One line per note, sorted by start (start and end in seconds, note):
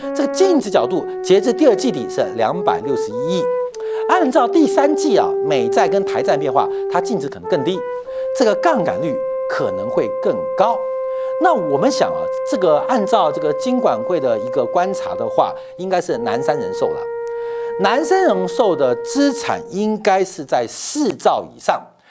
0.00 0.62 C#4
0.63 2.49 F#4
2.50 2.80 G#4
2.80 3.10 A4
3.10 3.71 B4
3.72 4.33 A4
4.33 7.42 G4
7.42 7.73 A4
7.73 8.04 B4
8.05 16.09 C5
16.10 19.81 A#4